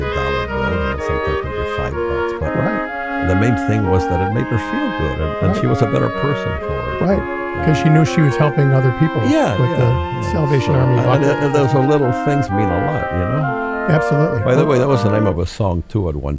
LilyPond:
<<
  \new Staff \with { instrumentName = "flute" } { \time 4/4 \tempo 4 = 125 dis''1 | cis''4 dis''4 f''2 | g''4 gis''4.~ gis''16 dis''4 f''16~ | f''16 dis''2~ dis''8 cis''4 f''16~ |
f''8. g''2. a''16~ | a''2. gis''4 | g''4 f''4 g''8 f''8 dis''4 | f''8 dis''8 d''4 c''4 ais'4 | }
  \new Staff \with { instrumentName = "oboe" } { \time 4/4 c''4 ais'8 c''8 cis''4 c''4 | ais'4 gis'2. | ais'4 c''2~ c''8. cis''16~ | cis''4.~ cis''16 c''4 gis'4~ gis'16~ |
gis'8. cis''4 c''2~ c''16~ | c''2 ais'2~ | ais'4 c''4 g'2 | f'2~ f'8 dis'8 d'4 | }
  \new Staff \with { instrumentName = "clarinet" } { \time 4/4 gis'4 ais'4 gis'8 g'8 gis'4 | f'4 dis'4 cis'2~ | cis'4 dis'4.~ dis'16 gis'4~ gis'16~ | gis'8. ais'4 gis'8 fis'8 f'4~ f'16~ |
f'2~ f'8. e'4 f'16~ | f'1 | dis'2 d'4 c'4~ | c'4 ais4 a4 ais8 d'8 | }
  \new Staff \with { instrumentName = "bassoon" } { \time 4/4 gis4 g4 dis4 gis4 | ais4 c'4 cis'2 | ais4 gis2~ gis8. cis'16~ | cis'8. fis4 gis4 cis4 cis'16~ |
cis'8. c'8 ais8 c'2 f16~ | f2 d'2 | dis'4 c'4 b4 c'4 | a4 ais4 f4 g8 f8 | }
>>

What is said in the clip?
a dollar bill, you know, sometimes maybe five bucks. But right. The main thing was that it made her feel good and, and right. she was a better person for it. Right. Because she knew she was helping other people yeah, with yeah, the yeah. Salvation so, Army. And, and those little things mean a lot, you know? Absolutely. By the way, that was the name of a song too. At one